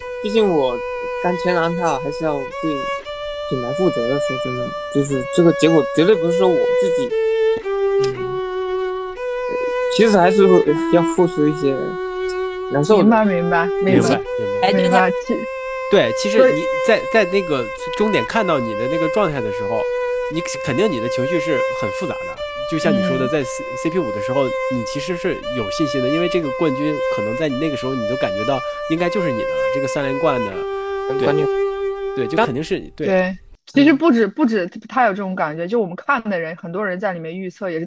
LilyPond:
\new Staff \with { instrumentName = "violin" } { \time 4/4 \tempo 4 = 59 b'2~ b'8 cis''8 d''4~ | d''4 cis''4 b'4 a'8 g'8 | fis'4 b'4 a'8 e'8 fis'4~ | fis'4 g'4 b'4 c''4~ |
c''4. b'8 c''4 b'4 | c''2 d''4 c''4~ | c''4 d''4 c''4 d''4~ | d''8 c''4 b'8 g'2 | }